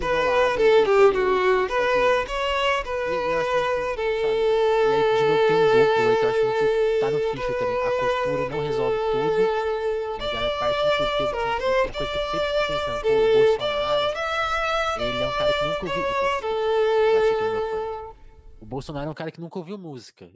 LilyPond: \new Staff \with { instrumentName = "violin" } { \time 4/4 \tempo 4 = 106 b'4 a'8 g'8 fis'4 b'4 | cis''4 b'2 a'4~ | a'1~ | a'4 b'2 a'4~ |
a'2 d''2 | ais'8 c''8 d''2 a'4 | d''4 e''4. d''4. | cis''4 a'2. | }